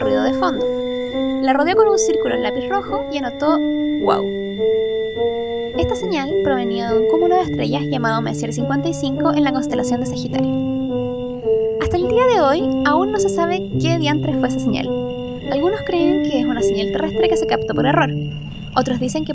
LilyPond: \new Staff \with { instrumentName = "tuba" } { \time 4/4 \tempo 4 = 105 c'4 b4 c'4 a4 | b4 cis'4 d'4 g4 | a4 ais4 b8 fis8 g4 | a4 d2 cis'4 |
d'4 b4 c'4 b4 | a4 b4 c'4 g4 | c4 c'4 b4 cis'4 | d'4 g4 a4 d4 | }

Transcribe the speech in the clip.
ruido de fondo. La rodeó con un círculo en lápiz rojo y anotó wow. Esta señal provenía de un cúmulo de estrellas llamado Messier 55 en la constelación de Sagitario. Hasta el día de hoy aún no se sabe qué diantre fue esa señal. Algunos creen que es una señal terrestre que se captó por error, otros dicen que